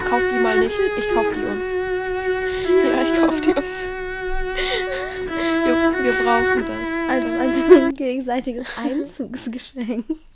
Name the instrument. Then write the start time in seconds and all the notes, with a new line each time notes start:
cello
0.00 F#4
0.66 G#4
1.33 F#4
2.64 E4
3.29 F#4
5.28 E4
5.93 F#4
6.60 E4